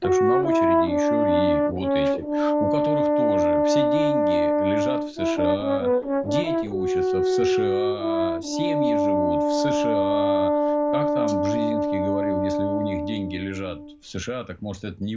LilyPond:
\new Staff \with { instrumentName = "horn" } { \time 4/4 \tempo 4 = 137 fis'4 e'4 d'2 | cis'4 d'2.~ | d'2.~ d'8. e'16~ | e'16 d'8 cis'8 b8 cis'8 d'8 e'8 fis'8.~ |
fis'2~ fis'16 e'4 d'8.~ | d'1~ | d'1~ | d'1 | }